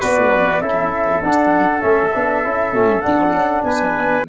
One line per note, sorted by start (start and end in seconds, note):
0.00 0.61 B3
0.00 0.62 F#4
0.00 0.61 B4
0.00 0.61 D5
0.61 1.21 C#4
0.61 1.22 E4
0.61 3.64 A4
0.61 1.21 E5
1.22 1.83 D4
1.22 1.80 D4
1.22 1.81 F#5
1.80 2.13 A3
1.80 2.10 C#4
1.80 3.01 E5
2.14 2.44 B3
2.14 2.43 D4
2.43 2.73 C#4
2.43 2.74 E4
2.73 3.03 A3
2.73 3.02 C#4
3.01 4.23 D4
3.01 3.32 D4
3.01 3.61 F#5
3.32 3.62 C#4
3.63 4.24 B3
3.63 4.24 B4
3.63 4.24 G#5